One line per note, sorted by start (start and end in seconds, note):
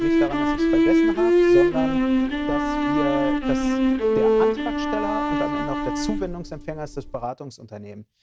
0.00 0.28 E4
0.32 0.58 D4
0.58 1.14 E4
1.16 1.72 F4
1.72 2.28 C4
2.30 3.41 D4
3.41 3.98 C4
3.99 4.56 A3
4.56 6.26 D4